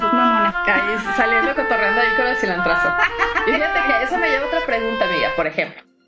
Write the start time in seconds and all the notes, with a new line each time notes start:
0.00 E4
0.51 F4
1.04 G4
1.55 A4
2.55 F4
3.09 A#4
3.38 A4
3.59 G4
4.14 A4
4.41 B4
4.69 C5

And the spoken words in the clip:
seas mamona. Ahí saliendo cotorreando ahí con el cilantrazo. Y fíjate que eso me lleva a otra pregunta, amiga, por ejemplo.